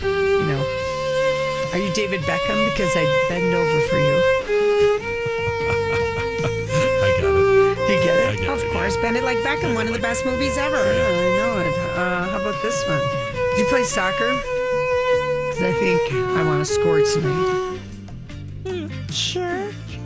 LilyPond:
\new Staff \with { instrumentName = "violin" } { \time 4/4 \tempo 4 = 108 g'4 c''2. | cis''4 c''4 ais'4 c''4 | gis'4 ais'2. | c''4 g'4 c''4 ais'4~ |
ais'2 c''2~ | c''2 cis''2 | b'4 cis''4 b'2 | ais'4 fis'4 gis'4 fis'4 | }